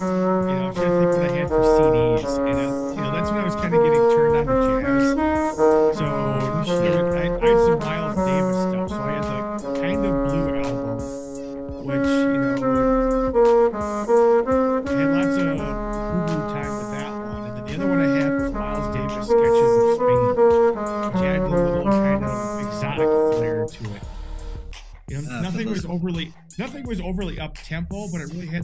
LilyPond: \new Staff \with { instrumentName = "bassoon" } { \time 4/4 \tempo 4 = 81 fis4 f4 dis4 cis4 | gis4 ais4 c'8 cis'8 dis'8 dis8 | gis4 f4 ais8 gis8 fis4 | gis4 cis2. |
cis'4 c'4 ais8 gis8 ais8 c'8 | cis'4 gis2. | cis'4 gis4 ais4 b8 ais8 | gis8 fis8 f8 g8 gis4 dis4 | }